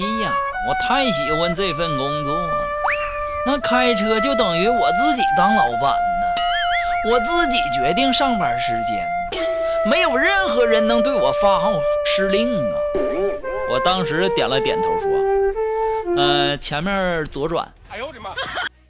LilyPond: \new Staff \with { instrumentName = "flute" } { \time 4/4 \tempo 4 = 116 cis''4 fis''4 e''4 d''4~ | d''2. e''4~ | e''4 f''4 g''4 f''4~ | f''1~ |
f''2 e''2 | d''1~ | d''2 c''4 ais'4 | a'4 g'4 a'4 f'4 | }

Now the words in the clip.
呀，我太喜欢这份工作了。那开车就等于我自己当老板呢，我自己决定上班时间呢，没有任何人能对我发号施令啊。我当时点了点头说：“呃，前面左转。”哎呦我的妈！